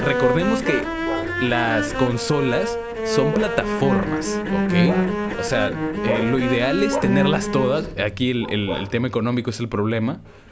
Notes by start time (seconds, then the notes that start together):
0.00 B3
0.39 C4
0.63 D4
0.83 E4
1.27 F4
1.49 E4
1.67 D4
1.93 C4
2.11 A#3
2.95 A3
3.42 A#3
3.61 G#3
3.81 G3
4.04 D#3
4.23 G#3
4.48 G3
4.69 F3
4.89 F#3
5.08 G#3
5.33 A#3
5.50 C4
5.72 D#3
5.94 G#3
6.17 A#3
6.40 C4
6.60 C#4
7.01 G3
7.40 G#3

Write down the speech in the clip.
Recordemos que las consolas son plataformas, ¿ok? O sea, eh, lo ideal es tenerlas todas. Aquí el tema económico es el problema.